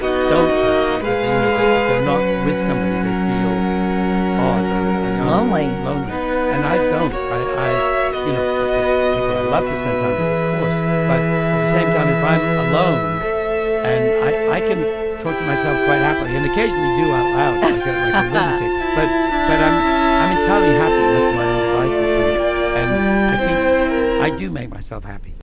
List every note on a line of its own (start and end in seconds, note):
0.00 0.50 B3
0.00 1.02 D#4
0.00 1.00 F#4
0.00 1.03 D#5
0.50 0.99 A#3
0.99 2.01 G#3
0.99 2.03 G#4
0.99 3.03 B4
0.99 2.01 F5
2.01 6.09 F#3
2.01 6.07 C#4
2.01 7.60 F#5
3.05 6.09 A#4
6.07 7.10 B3
6.07 7.09 D#4
6.07 7.10 B4
7.10 8.12 A#3
7.10 10.17 F#4
7.10 8.13 C#5
7.63 8.11 E5
8.11 9.15 B3
8.11 13.22 B4
8.11 9.64 D#5
9.15 10.15 B2
9.65 15.25 E5
10.15 13.20 E3
10.15 13.21 G#4
13.21 15.25 A3
13.21 15.24 A4
13.21 19.30 C5
15.25 16.26 E4
15.25 16.27 G4
15.25 16.24 G5
16.24 18.79 F4
16.24 19.30 F4
16.24 17.76 A5
17.79 18.30 G5
18.30 22.36 A5
18.79 19.30 E4
19.30 19.81 D4
19.30 20.32 E4
19.30 20.32 E5
19.81 20.31 C#4
20.31 20.82 D4
20.31 23.37 F4
20.31 21.34 A4
20.86 21.34 C4
21.34 21.82 A#3
21.34 23.38 D5
21.82 22.33 A3
22.37 22.88 A#3
22.37 24.40 G5
22.89 23.37 G3
23.37 24.39 C4
23.37 24.41 E4
23.37 23.89 C5
23.89 24.39 A#4